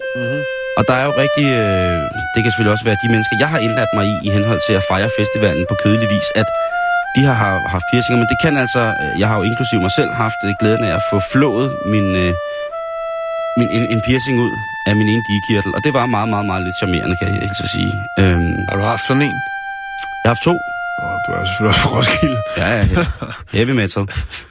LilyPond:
\new Staff \with { instrumentName = "clarinet" } { \time 4/4 \tempo 4 = 85 c''4. d''8 e''4 fis''4 | g''4 e''4 d''4 c''4 | d''4 e''8 f''8 g''4 f''4 | g''4 f''2 e''4 |
d''2 e''2 | a''2. f''4~ | f''2 g''2~ | g''4 f''2 dis''4 | }